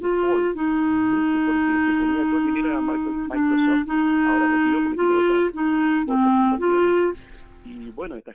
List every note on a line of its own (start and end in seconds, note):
0.00 0.54 F4
0.54 3.30 D#4
3.30 3.85 D4
3.85 4.95 D#4
4.95 5.50 F4
5.53 6.05 D#4
6.05 6.58 C4
6.58 7.13 F4